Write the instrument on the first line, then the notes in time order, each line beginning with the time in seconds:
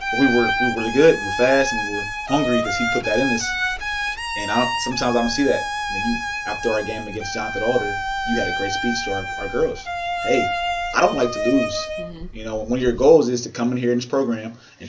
violin
0.00 G5
0.76 G#5
2.27 D#5
2.64 F5
3.03 G#5
3.40 F#5
3.80 G#5
4.17 A#5
4.91 G#5
7.19 G5
9.85 F5
10.96 D#5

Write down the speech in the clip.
we were we were really good. We were fast and we were hungry because he put that in us. And I don't, sometimes I don't see that. You know, you after our game against Jonathan Alder, you had a great speech to our, our girls. Hey, I don't like to lose. Mm-hmm. You know, one of your goals is to come in here in this program and